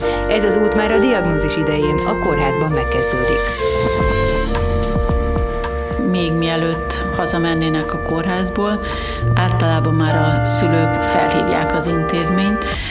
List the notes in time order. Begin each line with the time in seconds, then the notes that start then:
0.00 A#3 D4 F4 A#4
0.45 A3
0.89 G3 G4
1.34 A#4
1.78 F3 F4 C5
2.24 A4
2.69 A#3 A#4 D5
3.57 A3 C5
4.47 A#3 A#4 D5
9.20 A#2
10.05 D4 F5
10.95 A#3
11.85 G4 D5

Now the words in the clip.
Ez az út már a diagnózis idején a kórházban megkezdődik még mielőtt hazamennének a kórházból, általában már a szülők felhívják az intézményt,